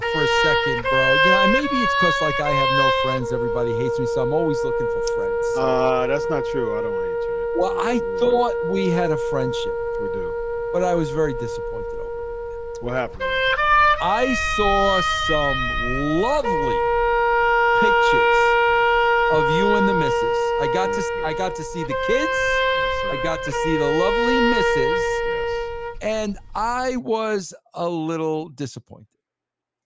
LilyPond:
\new Staff \with { instrumentName = "oboe" } { \time 4/4 \tempo 4 = 74 ais'4 c''4 cis''4 c''4 | ais'1~ | ais'1~ | ais'1~ |
ais'16 c''8 d''8 dis''2~ dis''8.~ | dis''16 ais'2.~ ais'8.~ | ais'2. c''4~ | c''4 ais'2. | }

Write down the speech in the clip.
for a second, bro, you know, and maybe it's because like I have no friends, everybody hates me, so I'm always looking for friends. So- uh, that's not true. I don't hate you. well, We- I thought we had a friendship, we do. but I was very disappointed over the weekend. What happened, man? I saw some lovely pictures of you and the missus. I got Yes, to sir. I got to see the kids. Yes, sir. I got to see the lovely missus, yes, and I was a little disappointed.